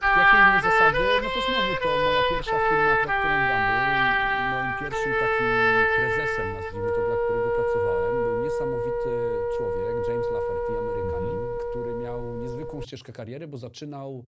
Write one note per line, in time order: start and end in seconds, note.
0.01 0.62 G4
0.62 0.93 A4
0.93 1.21 B4
1.21 1.80 C5
1.80 2.41 B4
2.46 3.07 A4
3.07 4.90 G4
4.91 6.72 A4
6.72 12.85 A#4